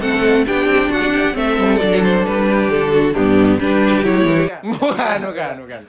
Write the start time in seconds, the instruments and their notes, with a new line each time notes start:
0.00 cello A3, viola C4, violin A4 F#5
0.46 cello B3, viola D4, violin G4 G5
0.65 cello C4
0.90 cello D4, violin F#4 F#5
1.12 violin G4
1.33 cello A3, viola C4, violin A4 E5
1.57 cello G3
1.77 cello F#3, viola D4, violin D5
2.03 violin C5
2.26 cello G3, violin B4
2.49 violin G4
2.69 cello D3, violin A4
2.92 violin F#4
3.13 cello G2, viola B3, violin D4 G4
3.58 cello G3, viola D4, violin G4 B4
4.03 cello F#3, viola E4, violin C#5
4.25 cello E3